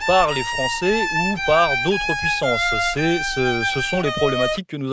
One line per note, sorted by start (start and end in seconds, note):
0.00 0.27 A5
0.28 0.81 A#5
0.81 1.35 A5
1.36 1.89 G5
1.91 2.42 G#5
2.42 2.96 F5
2.97 4.03 G5
4.03 4.56 D#5